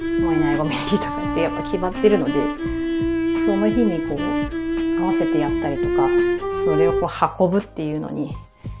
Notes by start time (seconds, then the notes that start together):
0.00 E4
0.64 D4
1.93 C4
2.25 D4
2.58 E4
4.16 D4
4.51 E4
5.75 F4
6.40 G4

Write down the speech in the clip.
燃えないゴミの日とかってやっぱ決まってるので、その日にこう、合わせてやったりとか、それをこう運ぶっていうのに、